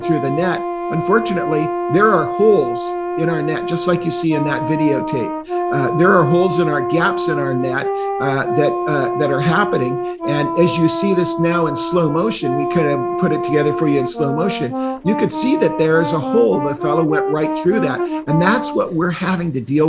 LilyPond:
\new Staff \with { instrumentName = "saxophone" } { \time 4/4 \tempo 4 = 102 f'1~ | f'2.~ f'16 dis'8.~ | dis'4~ dis'16 f'2~ f'8.~ | f'4~ f'16 g'4 f'4.~ f'16~ |
f'4~ f'16 e'2~ e'8.~ | e'4 f'2. | ais4 c'8 d'8 dis'4 d'8 c'8 | d'8 f'8 g'8 dis'8 c'8 f'16 dis'16 d'4 | }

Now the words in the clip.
through the net. Unfortunately, there are holes in our net, just like you see in that videotape. Uh, there are holes in our gaps in our net uh, that uh, that are happening. And as you see this now in slow motion, we kind of put it together for you in slow motion. You could see that there is a hole. The fellow went right through that, and that's what we're having to deal